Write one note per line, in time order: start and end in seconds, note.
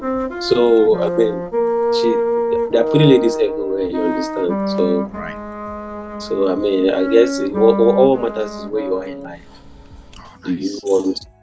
0.00 0.29 C4
0.29 0.89 F4
0.92 1.51 F3
1.51 2.69 A#3
2.69 3.89 D#3
3.92 4.47 D#4
4.47 5.07 G3
5.12 6.89 G#3
6.89 7.49 C#4
7.53 8.10 G3
8.10 8.70 G#3
8.70 9.30 C#3